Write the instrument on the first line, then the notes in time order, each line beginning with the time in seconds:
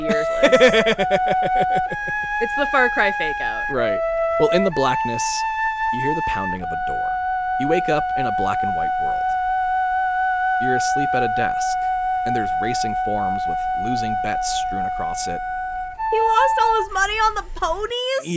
flute
0.00 E5
0.95 F#5
1.87 G#5
3.75 E5
4.70 A5
6.58 F#5
15.97 A5